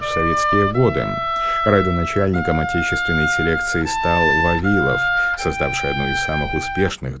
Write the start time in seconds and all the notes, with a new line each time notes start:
0.00 D5
0.73 E5
2.32 F5
3.85 A5
4.63 F5
5.37 G5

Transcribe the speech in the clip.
в советские годы. Родоначальником отечественной селекции стал Вавилов, создавший одну из самых успешных